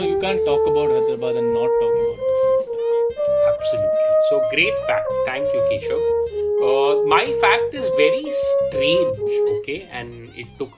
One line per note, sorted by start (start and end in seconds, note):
0.00 0.24 G4
0.26 1.18 A4
1.18 2.15 A#4
2.18 2.66 C5
2.66 3.15 A#4
3.16 3.58 D5
3.58 4.55 D#5
4.61 4.82 C#5
4.82 5.05 D#5
5.05 5.29 C5
5.32 5.81 C#5
5.82 6.30 A#4
6.30 7.24 G#4
7.24 7.72 A#4
7.74 8.23 C5
8.23 8.72 C#5
8.72 9.17 C5
9.17 9.66 G#4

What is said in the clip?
you can't talk about Hyderabad and not talk about the food. Absolutely. So great fact. Thank you, Keshav. Uh, my fact is very strange, okay, and it took